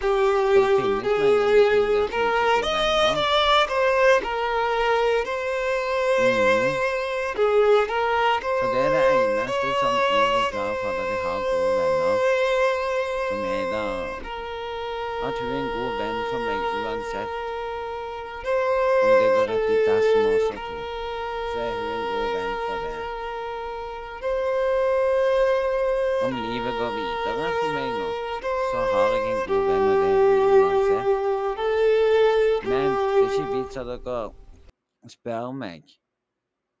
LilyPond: \new Staff \with { instrumentName = "violin" } { \time 4/4 \tempo 4 = 57 g'4 gis'4 ais'8 dis''8 d''8 c''8 | ais'4 c''2 gis'8 ais'8 | c''4 cis''4 c''2~ | c''4. ais'2~ ais'8~ |
ais'4. c''4 a'4 ais'8~ | ais'2. c''4~ | c''4 ais'2 c''4 | g'2 a'4 g'4 | }